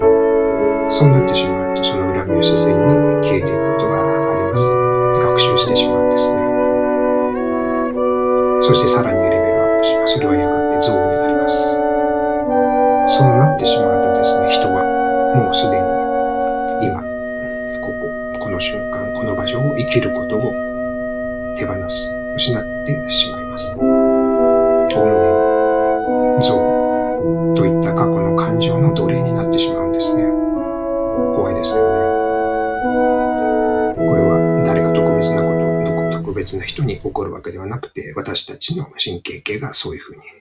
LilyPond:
<<
  \new Staff \with { instrumentName = "flute" } { \time 4/4 \tempo 4 = 53 a'2 b'4 cis''4 | d''4 b'4. cis''8 d''4 | e''4 fis''2 g''4 | fis''2. dis''4~ |
dis''1~ | dis''4 e''4 fis''2 | gis''1 | fis''2 e''2 | }
  \new Staff \with { instrumentName = "horn" } { \time 4/4 e'4 fis'4 gis'4 ais'4 | b'4 fis'2 b'4 | a'2. b'8 cis''8 | d''4 cis''2 b'4~ |
b'1~ | b'4 g'4 c''4 b'4~ | b'2. cis''4~ | cis''4 b'8 a'8 gis'2 | }
  \new Staff \with { instrumentName = "horn" } { \time 4/4 cis'2 d'4 e'4 | fis'4 d'4. e'8 fis'4 | e'4 d'2. | cis'2. fis'4~ |
fis'1~ | fis'4 e'2 dis'4 | e'1~ | e'4 dis'4 b2 | }
  \new Staff \with { instrumentName = "tuba" } { \time 4/4 a8 gis8 fis4 e8 d8 cis4 | b,4 b2. | cis'4 d'4 cis'4 b4 | ais2. b4~ |
b1~ | b4 c'8 b8 a4 b4 | e2 e'8 dis'8 cis'8 b8 | a4 b4 e2 | }
>>